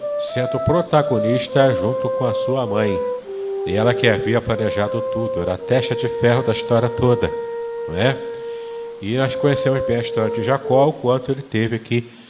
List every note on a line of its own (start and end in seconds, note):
0.00 0.28 D5
0.28 0.86 E5
0.89 1.46 D5
1.46 2.62 C5
2.62 3.21 B4
3.24 4.41 G4
4.44 5.58 C5
5.58 9.11 A#4
9.14 9.98 C5
9.98 10.57 A#4
10.61 10.90 A4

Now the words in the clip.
sendo protagonista junto com a sua mãe. E ela que havia planejado tudo, era a testa de ferro da história toda, não é? E nós conhecemos bem a história de Jacó, o quanto ele teve que